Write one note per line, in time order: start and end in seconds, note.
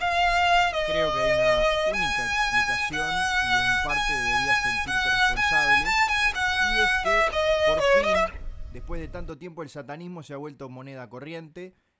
0.00 0.72 F5
0.72 1.93 D#5
1.93 2.90 G#5
2.92 3.88 F#5
3.88 4.86 G#5
4.87 5.35 F#5
5.36 5.84 G#5
5.84 6.08 A5
6.08 6.32 G#5
6.34 7.05 F#5
7.05 7.29 E5
7.32 7.79 D#5
7.79 8.03 C#5
8.03 8.14 D#5
8.14 8.27 E5